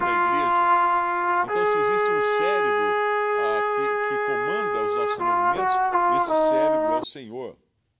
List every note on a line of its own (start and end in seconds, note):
0.00 1.47 F4
1.48 5.18 G#4
5.19 5.56 F4
5.56 5.92 F#4
5.92 6.28 F4
6.28 7.02 D#4